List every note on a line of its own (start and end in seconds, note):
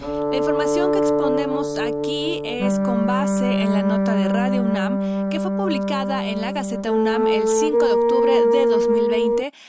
0.00 2.55 D3
2.59 6.84 G3
6.84 7.70 A3
7.70 9.42 A#3